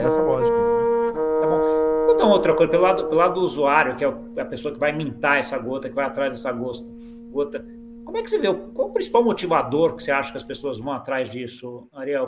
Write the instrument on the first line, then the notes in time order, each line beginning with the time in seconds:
bassoon
0.00 D#3
0.38 A#3
1.14 D#3
3.38 A#3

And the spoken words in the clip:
É essa a lógica, entendeu? Tá bom. Vou dar outra coisa, pelo lado, pelo lado do usuário, que é a pessoa que vai mintar essa gota, que vai atrás dessa gosta, gota. Como é que você vê? Qual é o principal motivador que você acha que as pessoas vão atrás disso, Ariel?